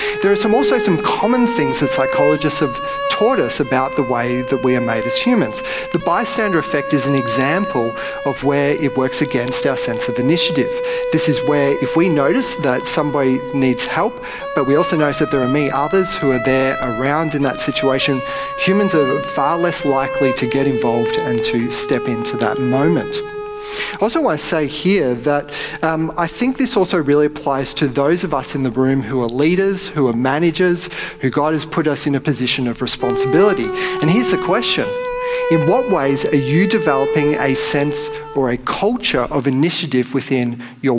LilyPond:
\new Staff \with { instrumentName = "violin" } { \time 4/4 \tempo 4 = 50 gis'4 ais'8 c''8 cis''4 c''4~ | c''4 cis''2 b'4~ | b'1 | cis''8 dis''8 e''4. dis''8 cis''4~ |
cis''8 c''8 a'4 gis'2 | a'1~ | a'2.~ a'8 g'8 | fis'4 b'4 a'2 | }